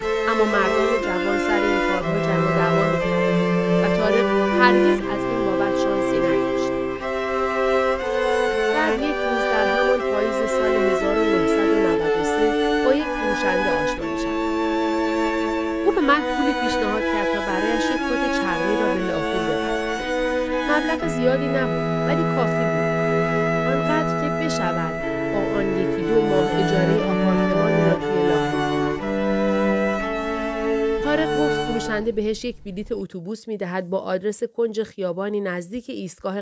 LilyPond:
<<
  \new Staff \with { instrumentName = "violin" } { \time 4/4 \tempo 4 = 60 e''4 f''4 e''4 d''4~ | d''4 c''2 e''4 | fis''4 g''4 e''2 | fis''4 gis''4 a''2 |
fis''4 gis''2 fis''4~ | fis''8 gis''8 e''2.~ | e''2 fis''4 d''4 | fis''4 e''2 fis''4 | }
  \new Staff \with { instrumentName = "violin" } { \time 4/4 c''4. b'8 c''2 | b'4 g'2 c''4~ | c''4 d''4 c''4 a'4~ | a'4 b'4 cis''2 |
b'2 cis''2 | b'4 gis'2.~ | gis'4 a'2~ a'8 g'8 | a'8 fis'8 b'4 a'2 | }
  \new Staff \with { instrumentName = "viola" } { \time 4/4 a'8 g'8 f'4 g'4 a'4 | g'8 f'8 e'2 g'4 | a'4 g'4. fis'8 e'4 | d'2 e'2 |
dis'4 e'2. | dis'4 b2.~ | b4 e'4. d'16 cis'16 d'4~ | d'2 cis'4 a4 | }
  \new Staff \with { instrumentName = "cello" } { \time 4/4 a4 d'4 e4 f4 | g4 c2 c'4 | b8 a8 b4 c'4 cis'4 | d'4 b4 a2 |
b4 e'8 dis'8 cis'8 b8 a4 | b4 e2.~ | e4 cis4 d8 e8 fis8 e8 | d4 g4 a4 d4 | }
>>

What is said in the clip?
اما مردان جوان سر این کارها جنگ و دعوا می‌کردند و تارق هرگز از این بابت شانسی نداشت. بعد یک روز در همان پاییز سال 1993 با یک فروشنده آشنا می شود. او به من پولی پیشنهاد کرد تا برایش یک کت چرمی را به لاهور ببرم. مبلغ زیادی نبود ولی کافی بود. آنقدر که بشود با آن یکی دو ماه اجاره آپارتمانی را توی لاهور داد. تارق گفت فروشنده بهش یک بلیت اتوبوس می دهد با آدرس کنج خیابانی نزدیک ایستگاه